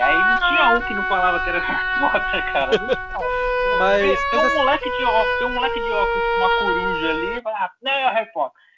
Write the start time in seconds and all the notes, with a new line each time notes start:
0.00 F#4
0.40 F4
0.79 F#4
3.20 B4
3.99 C#5
4.81 B4
5.61 A#4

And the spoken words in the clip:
Aí não tinha um que não falava que era Harry Potter, cara. Não tinha um. mas, tem, um moleque de óculos, tem um moleque de óculos com uma coruja ali e fala, ah, não, é o Harry Potter.